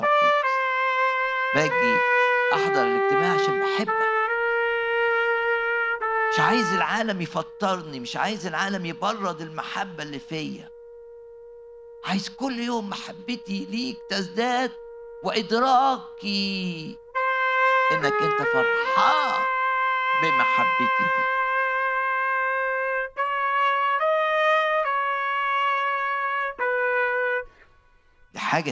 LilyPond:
\new Staff \with { instrumentName = "trumpet" } { \time 4/4 \tempo 4 = 70 d''8 c''4. b'4 g'4~ | g'8 a'8 ais'2 a'4 | ais'1~ | ais'1~ |
ais'1 | c''4 gis'8 ais'8 c''2~ | c''2. cis''4 | dis''4 cis''2 b'4 | }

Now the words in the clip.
القدس. باجي أحضر الاجتماع عشان بحبك. مش عايز العالم يفطرني مش عايز العالم يبرد المحبة اللي فيا. عايز كل يوم محبتي ليك تزداد وإدراكي إنك أنت فرحان بمحبتي دي. دي حاجة